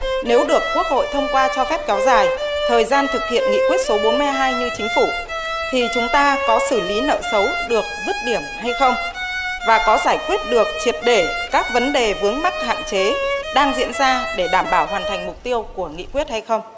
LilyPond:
\new Staff \with { instrumentName = "violin" } { \time 4/4 \tempo 4 = 125 c''8 d''8 e''4 d''2 | c''4 d''4 e''4 c''4 | d''4 e''4 f''4 e''4 | f''4 cis''4 dis''4 f''4 |
gis''2 f''4 fis''4 | f''4 dis''2 f''4 | fis''4 dis''2 cis''4 | dis''4 e''4 fis''8 e''8 dis''4 | }